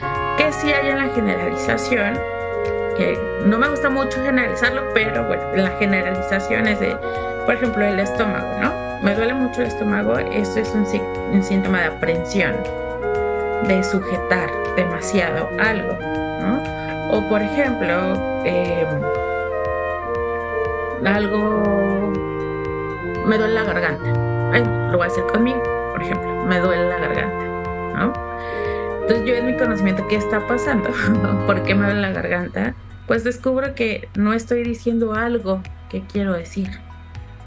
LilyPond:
<<
  \new Staff \with { instrumentName = "trumpet" } { \time 4/4 \tempo 4 = 60 cis''8 dis''8 f''2 dis''4~ | dis''4 f''2 fis''4 | gis''2 fis''2~ | fis''4 f''4 d''4 dis''4 |
g''2. f''8 dis''8 | d''4 dis''8 d''8 c''2 | ais'4 d''4 c''2 | d''4 dis''4 c''4 gis'4 | }
  \new Staff \with { instrumentName = "horn" } { \time 4/4 gis'4 cis''2. | c''4 cis''2. | dis''4 cis''8 gis'8 ais'2 | b'2 ais'2~ |
ais'2 c''2 | ais'2. a'4 | f'4 ais'4 a'2 | ais'2 gis'4 dis'4 | }
  \new Staff \with { instrumentName = "trombone" } { \time 4/4 f'8 fis'8 gis'4 ais'2 | gis'2. fis'4~ | fis'4 f'4 cis'2 | dis'4 gis'4 f'4 fis'8 ais8 |
dis'2. f'4~ | f'4 dis'8 f'8 g'4 f'8 dis'8 | d'4 f'2.~ | f'4 dis'2 c'4 | }
  \new Staff \with { instrumentName = "tuba" } { \time 4/4 cis4 cis'8 c'8 ais8 gis8 fis4 | gis4 cis4 cis'8 b8 ais4 | b4 cis'4 fis2 | b8 ais8 gis4 ais8 gis8 fis8 f8 |
dis4 dis'8 d'8 c'8 ais8 a4 | ais8 a8 g8 f8 dis4 f4 | ais,4 ais4 f2 | ais8 gis8 g8 dis8 gis4 gis,4 | }
>>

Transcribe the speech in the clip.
Que sí hay en la generalización, que no me gusta mucho generalizarlo, pero bueno, la generalización es de, por ejemplo, el estómago, ¿no? Me duele mucho el estómago, esto es un, síntoma de aprensión, de sujetar demasiado algo, ¿no? O por ejemplo, em, algo, me duele la garganta, lo voy a hacer conmigo, por ejemplo, me duele la garganta, ¿no? Entonces yo en mi conocimiento, ¿qué está pasando? ¿Por qué me duele la garganta? Pues descubro que no estoy diciendo algo que quiero decir.